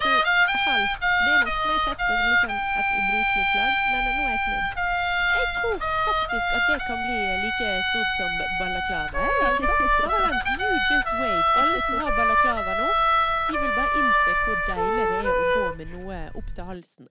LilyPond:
\new Staff \with { instrumentName = "oboe" } { \time 4/4 \tempo 4 = 122 dis''8 f''8 g''4 f''4 dis''4 | f''4 g''2.~ | g''4.~ g''16 f''2 dis''16~ | dis''8. f''4 fis''2~ fis''16~ |
fis''2~ fis''8 cis''4 d''8~ | d''8 e''8 fis''16 g''16 fis''4 e''4.~ | e''8 d''4 e''2 d''8~ | d''2 a'4 b'4 | }